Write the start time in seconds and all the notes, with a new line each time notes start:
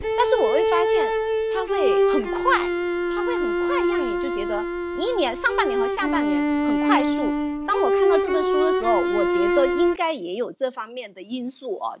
0.02 A4
1.67 G4
2.24 F4
5.45 G4
6.00 D4
7.71 G4
8.27 F#4
8.83 F4